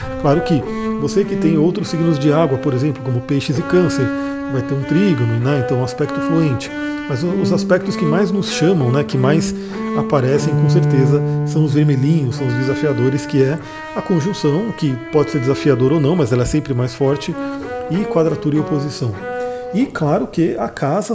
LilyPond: \new Staff \with { instrumentName = "double bass" } { \time 4/4 \tempo 4 = 97 c'8 b8 a4 g4 c'4~ | c'4.~ c'16 cis'2 d'16~ | d'8. b4 cis'4 d'4 g16~ | g8. a4 b8 a8 g4 a16~ |
a8. d2.~ d16 | d'2 dis'2 | e'2.~ e'8 dis'8 | cis'8 b8 ais8 gis8 fis4 b4 | }